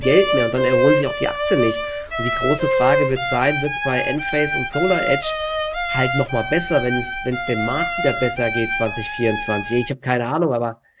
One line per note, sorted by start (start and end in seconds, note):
0.01 0.54 D5
0.54 1.03 C5
1.03 2.07 D5
2.10 2.58 E5
2.58 3.11 C5
3.15 3.40 F5
3.40 3.65 G5
3.65 4.17 G#5
4.18 4.70 G5
4.72 5.22 F5
5.22 5.73 D#5
5.73 6.25 F5
6.28 7.31 G5
7.31 8.35 F5
8.35 8.85 G5
8.85 9.89 G#5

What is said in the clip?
Geld mehr und dann erholen sich auch die Aktien nicht. Und die große Frage wird sein, wird es bei Enphase und Solar Edge halt noch mal besser, wenn es wenn es dem Markt wieder besser geht 2024? Ich habe keine Ahnung, aber